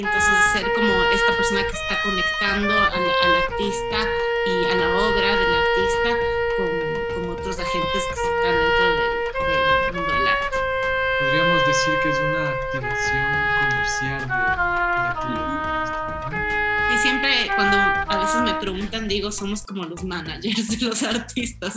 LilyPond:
\new Staff \with { instrumentName = "oboe" } { \time 4/4 \tempo 4 = 103 gis'4 ais'2 dis''4~ | dis''8 d''8 c''4 ais'2~ | ais'1~ | ais'4 c''4 ais'2 |
c''4 cis''4 c''2~ | c''2 gis'2~ | gis'8 fis'8 f'4 dis'2 | gis'2 g'4 dis'4 | }